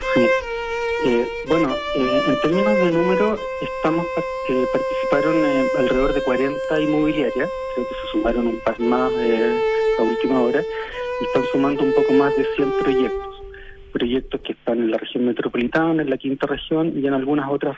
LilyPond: \new Staff \with { instrumentName = "violin" } { \time 4/4 \tempo 4 = 143 c''4 ais'2~ ais'8 c''8 | d''2 c''4 b'4 | c''1~ | c''1~ |
c''1~ | c''4 a'2.~ | a'2 b'2 | a'2 g'2 | }